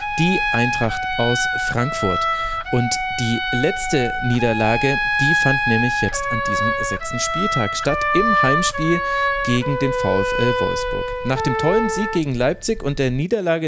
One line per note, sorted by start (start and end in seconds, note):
0.00 0.87 G#5
0.88 1.75 F#5
1.77 2.64 E5
2.64 4.38 F#5
4.38 6.12 G#5
6.12 6.99 C#5
7.00 7.87 E5
7.87 8.73 D5
8.73 9.60 C#5
9.60 11.34 B4
11.35 12.22 A4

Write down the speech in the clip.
die Eintracht aus Frankfurt. Und die letzte Niederlage, die fand nämlich jetzt an diesem sechsten Spieltag statt, im Heimspiel gegen den VfL Wolfsburg. Nach dem tollen Sieg gegen Leipzig und der Niederlage